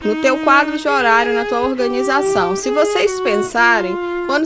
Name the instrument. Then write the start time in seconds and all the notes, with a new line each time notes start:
violin
0.01 D#4
0.85 G#4
1.77 G4
2.62 G#4
3.05 F#4
3.57 F4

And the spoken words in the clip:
no teu quadro de horário, na tua organização. Se vocês pensarem, quando